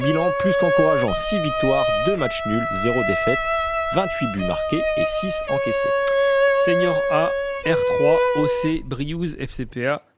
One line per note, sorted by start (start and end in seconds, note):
0.00 1.08 C#5
1.08 2.17 D#5
2.18 4.36 E5
4.38 5.47 D#5
5.47 7.63 C#5
7.63 8.72 B4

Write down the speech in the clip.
bilan plus qu'encourageant, 6 victoires, 2 matchs nuls, 0 défaite, 28 buts marqués et 6 encaissés. Senior A, R3, OC, Briouze, FCPA,